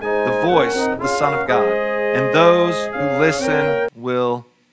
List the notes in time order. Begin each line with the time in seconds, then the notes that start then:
0.00 G#3 D#4 C5 G#5
0.48 A#3 C#4 A#4 F#5
0.73 C4 D#4
0.98 C#4 F4 G#4 F5
1.22 F#4 A#4
1.46 G#3 G#4 C5 D#5
2.92 C#4 C#5 F5
3.38 C4 A#4 G5
3.66 A#3